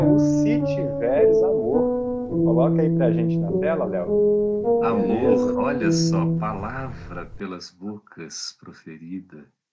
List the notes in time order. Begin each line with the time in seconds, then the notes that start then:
0.00 D4
0.59 C#4
1.15 A3
1.72 B3
2.31 E3
3.50 F#3
4.06 G#3
4.63 A#3
5.23 B3
5.80 E3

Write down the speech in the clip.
o Se Tiveres Amor. Coloca aí para a gente na tela, Léo. Amor, olha só, palavra pelas bocas proferida,